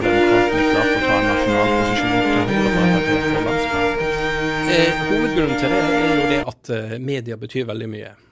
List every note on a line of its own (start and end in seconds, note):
0.00 0.49 D4
0.00 0.50 F4
0.00 0.99 A#4
0.00 0.51 F5
0.49 0.73 D#4
0.49 1.97 D#4
0.49 1.48 G5
0.73 0.98 D4
0.99 1.23 C4
0.99 1.99 C5
1.23 1.46 A#3
1.46 1.96 G#3
1.46 2.46 F5
1.97 2.23 A#3
1.97 2.46 D4
1.97 6.43 A#4
2.23 2.48 G#3
2.46 2.72 G3
2.46 3.70 D#4
2.46 3.46 G5
2.72 2.97 F3
2.98 3.47 D#3
3.47 3.97 A#3
3.47 3.96 F5
3.71 3.96 D4
3.99 5.46 D#3
3.99 5.47 D#4
3.99 5.47 G5
5.46 6.43 A#3
5.46 6.43 D4
5.46 6.43 F5